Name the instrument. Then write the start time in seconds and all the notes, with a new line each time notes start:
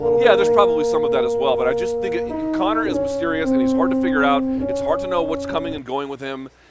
tuba
0.01 A#3
2.29 D#4
2.91 C#4
3.43 C4
4.59 C#4